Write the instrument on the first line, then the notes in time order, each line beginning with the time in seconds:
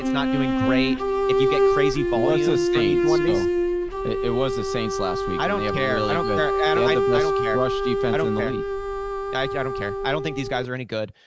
viola
0.00 C4
0.98 G4
1.95 F4
3.91 G4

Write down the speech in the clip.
It's not doing great. If you get crazy volume Saints. one of these, so It, it was the Saints last week. I don't they have a care. really I don't good- care. I don't, I, the I don't care. rush defense in the care. league. I, I don't care. I don't think these guys are any good.